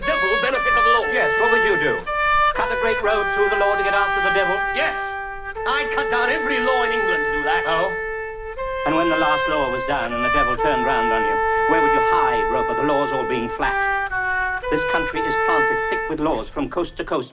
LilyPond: \new Staff \with { instrumentName = "oboe" } { \time 4/4 \tempo 4 = 119 cis''4 d''4 a'2 | d''4 b'4 g'2~ | g'2. a'4~ | a'1~ |
a'4 c''2. | d''4 a'2.~ | a'2. g'4 | fis'4 b'4 a'2 | }